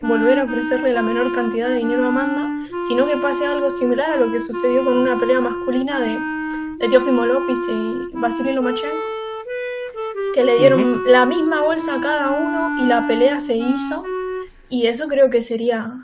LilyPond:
\new Staff \with { instrumentName = "clarinet" } { \time 4/4 \tempo 4 = 133 d'4 dis'4 f'4. dis'8 | d'2 f'2~ | f'4 e'4 f'2~ | f'4 dis'2 f'4~ |
f'2 e'4 a'4~ | a'4 b'4 a'8 g'8 fis'4~ | fis'2 e'4 d'4~ | d'2 cis'4 fis'4 | }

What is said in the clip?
volver a ofrecerle la menor cantidad de dinero a Amanda, sino que pase algo similar a lo que sucedió con una pelea masculina de, de Teofimo López y Vasily Lomachenko, que le dieron la misma bolsa a cada uno y la pelea se hizo y eso creo que sería